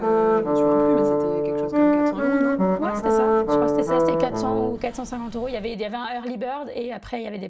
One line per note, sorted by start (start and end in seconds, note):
0.00 0.43 A3
0.43 1.70 D3
1.70 2.13 D4
2.16 2.58 C#4
2.58 2.79 F#3
2.81 3.01 G#3
3.01 3.44 A3
3.45 3.85 D3
3.85 4.28 E3
4.30 4.73 A2